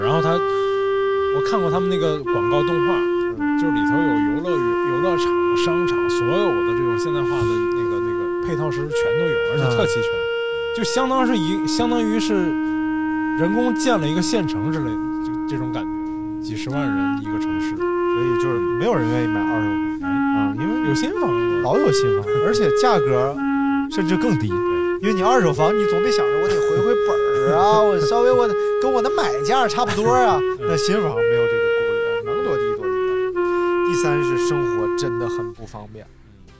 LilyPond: \new Staff \with { instrumentName = "clarinet" } { \time 4/4 \tempo 4 = 54 g'2 f'4 d'4 | f'1 | ais'2 dis'2~ | dis'2. cis'8 dis'8 |
f'4 dis'4 cis'8 dis'8 f'8 g'8 | gis'4 cis'8 dis'8 f'8 fis'8 gis'4~ | gis'2. fis'8 gis'8 | ais'4 gis'8 fis'8 f'2 | }